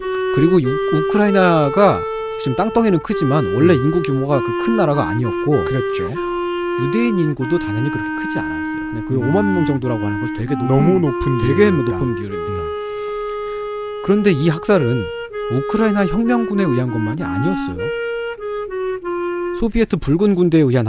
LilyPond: \new Staff \with { instrumentName = "clarinet" } { \time 4/4 \tempo 4 = 98 fis'4 g'4 a'2~ | a'4 g'2 f'4 | dis'8 f'8 g'4 f'2 | dis'2. d'4 |
dis'4 c'4 f'2 | gis'1 | ais'4 gis'4. fis'8 f'8 dis'8 | cis'4 ais'4 gis'8 fis'8 f'4 | }